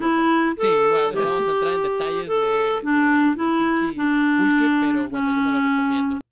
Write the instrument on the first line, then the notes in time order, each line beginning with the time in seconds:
clarinet
0.00 E4
0.56 A4
1.13 G4
2.26 A4
2.83 D4
3.35 E4
3.95 D4
5.10 C#4